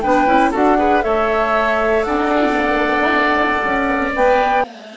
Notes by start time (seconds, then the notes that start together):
0.00 B3 D4 B4 G5
0.25 C#4 E4
0.51 D4 F#4 A4 F#5
0.77 G#4 B4
1.01 A3 A4 C#5 E5
2.03 D4 D5 F#5
3.64 C#4
4.15 B3 B4 G5